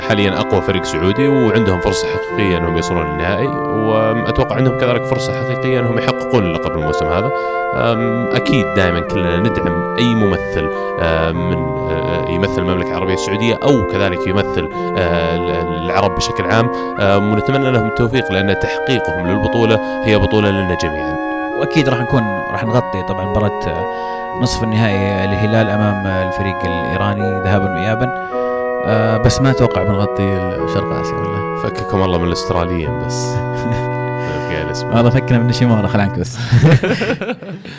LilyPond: <<
  \new Staff \with { instrumentName = "trumpet" } { \time 4/4 \tempo 4 = 53 c''2. d''4 | e''2 f''4 e''4 | d''2 c''2~ | c''2 cis''4 f''4 |
g''4 gis''2. | ais''2 gis''2 | fis''4 dis''4 e''8 dis''8 cis''4~ | cis''4 b'2. | }
  \new Staff \with { instrumentName = "horn" } { \time 4/4 g'4 a'2~ a'8 b'8 | c''1~ | c''4 b'4 g'2 | f'8 g'8 a'4 ais'4 gis'4 |
ais'4 c''4 cis''2~ | cis''2 dis''4 cis''4~ | cis''4 b'2. | ais'4 fis'2. | }
  \new Staff \with { instrumentName = "trombone" } { \time 4/4 e'2 f'2 | g'2 f'4 g'4 | a'4 g'8 f'8 dis'4. d'8 | c'4 f'2. |
dis'2 f'8 fis'8 gis'8 f'8 | fis'2. f'4 | fis'2 e'8 fis'8 gis'4 | fis'8 e'8 d'2. | }
  \new Staff \with { instrumentName = "tuba" } { \time 4/4 c'4 a4 f4 d4 | c4 b4 a4 g4 | f4 g4 c4 c'8 ais8 | a8 g8 f4 ais8 c'8 cis'4~ |
cis'4 c'4 cis'8 dis'8 f'8 cis'8 | fis8 gis8 ais8 fis8 b4 cis'8 b8 | ais8 fis8 b8 ais8 gis8 fis8 e4 | fis4 b,2. | }
>>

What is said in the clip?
حاليا أقوى فريق سعودي وعندهم فرصة حقيقية إنهم يوصلون للنهائي وأتوقع عندهم كذلك فرصة حقيقية إنهم يحققون اللقب الموسم هذا. أكيد دائما كلنا ندعم أي ممثل آه، من آه، يمثل المملكة العربية السعودية أو كذلك يمثل آه، ال- العرب بشكل عام آه، ونتمنى لهم التوفيق لأن تحقيقهم للبطولة هي بطولة لنا جميعا. وأكيد راح نكون راح نغطي طبعا مباراة آه، نصف النهائي الهلال أمام الفريق الإيراني ذهابا وايابا آه، بس ما أتوقع بنغطي شرق آسيا ولا فككم الله من الأستراليين بس. قايل اسمه. والله فكنا من نشيمورا خل عنك بس